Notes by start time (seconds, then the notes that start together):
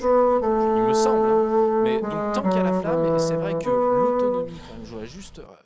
0.00 B3
0.40 A3
2.01 G#3
2.42 F#3
2.83 E3
3.63 B3